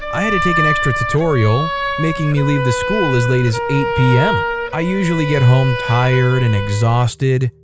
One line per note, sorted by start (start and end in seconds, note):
0.00 1.18 D5
1.19 2.35 C#5
2.35 3.52 B4
3.52 4.70 A#4
4.71 7.06 B4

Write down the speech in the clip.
I had to take an extra tutorial, making me leave the school as late as 8 p.m. I usually get home tired and exhausted.